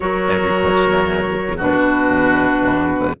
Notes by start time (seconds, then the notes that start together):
0.00 F#3 F#4 A#4 C#5
1.57 B2 D4 F#4 B4